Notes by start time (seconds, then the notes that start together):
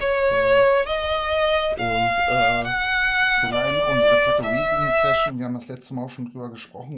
0.00 C#5
0.85 D#5
1.78 F5
2.64 F#5
3.51 D5
4.43 E5